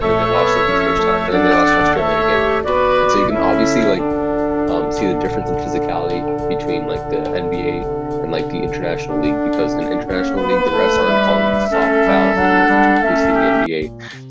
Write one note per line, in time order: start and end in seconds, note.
0.00 0.32 A3
0.00 2.31 A4
0.00 1.32 C#5
0.00 1.31 E5
0.32 0.65 B3
0.67 0.96 C#4
0.96 1.29 A3
1.31 1.97 D4
1.31 1.95 D5
1.31 1.96 F#5
1.95 2.64 A3
1.95 2.61 C#5
1.95 2.62 E5
2.31 2.63 G4
2.63 3.30 B3
2.63 3.29 F#4
2.63 3.31 B4
2.63 3.29 D5
3.29 3.97 C#4
3.29 3.95 E4
3.29 10.36 A4
3.29 3.95 E5
3.95 11.69 D4
3.95 5.28 D4
3.95 11.04 F#5
5.28 9.06 D3
9.06 10.05 D4
10.05 10.38 C#4
10.36 10.71 B3
10.36 11.68 B4
10.71 11.04 A3
11.04 11.70 G3
11.04 12.36 E5
11.69 12.03 A3
11.69 12.35 C#4
11.69 13.34 A4
12.05 12.34 G3
12.34 12.67 F#3
12.34 13.03 D4
12.34 13.02 F#5
12.67 13.00 G3
13.01 13.66 A3
13.01 13.66 C#4
13.01 13.66 E5
13.34 13.66 G4